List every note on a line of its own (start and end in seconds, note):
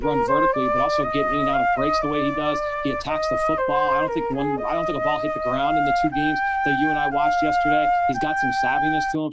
0.02 0.27 A#4
0.27 0.52 C5
0.52 1.02 D5
1.02 1.53 D#5
1.53 1.76 F5
1.76 2.01 D#5
2.01 3.03 D5
3.06 3.57 D#5
3.57 4.07 C5
4.07 4.33 A#4
4.34 4.57 G#4
4.57 5.58 D#5
5.58 6.09 F5
6.11 7.11 G5
7.11 8.13 F5
8.13 9.15 G5